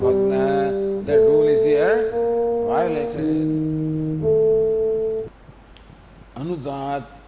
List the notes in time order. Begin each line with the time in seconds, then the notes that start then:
0.00 G3
1.08 A3
2.11 A#3
3.14 D#3
4.21 A3